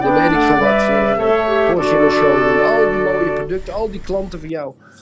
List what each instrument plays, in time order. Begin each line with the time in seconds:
0.00 bassoon B3, clarinet D4, oboe D5, flute G5
0.30 bassoon A3, flute F#5
0.58 bassoon G3, clarinet B4, flute E5
1.17 bassoon A3, clarinet A4, oboe C#5
1.47 clarinet G4
1.75 bassoon D3, clarinet F#4, oboe A4, flute D5